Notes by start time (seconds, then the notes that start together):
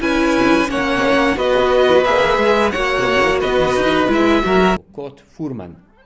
0.00 C#4 E4 B4 G#5
0.67 A#3 C#4 C#5 F#5
1.36 B3 F#4 B4 D#5
2.04 A#3 G#4 E5
2.37 G#3
2.70 A#3 F#4 C#5 F#5
3.40 B3 B4 D#5
3.75 D#4
4.07 G#3 E4 E5
4.41 F#3 F#4 A#4